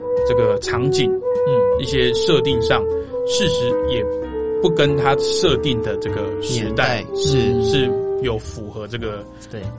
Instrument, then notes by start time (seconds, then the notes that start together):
horn
0.00 B4
0.63 F#4
1.21 B4
1.84 A4
3.10 B4
4.30 A4
7.08 G4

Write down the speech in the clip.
这个场景，嗯，一些设定上，事实也不跟他设定的这个时代是是有符合这个对。